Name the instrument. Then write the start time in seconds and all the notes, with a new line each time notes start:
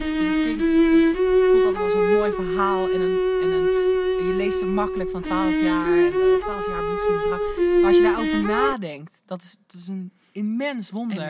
viola
0.00 D#4
0.59 E4
1.14 F#4
1.75 G#4
2.31 F#4
5.25 D#4
5.84 F4
6.11 F#4
6.41 G#4
7.57 F4
8.16 D#4
8.43 G#4